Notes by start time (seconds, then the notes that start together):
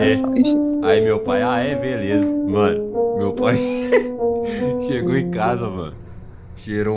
0.00 C4
0.42 D4
0.83 A3
1.25 B3
1.67 C#4
2.09 D4
2.50 G#3
2.94 A#3
3.37 B3
4.18 A#3
4.58 B3
5.00 F3
5.44 F#3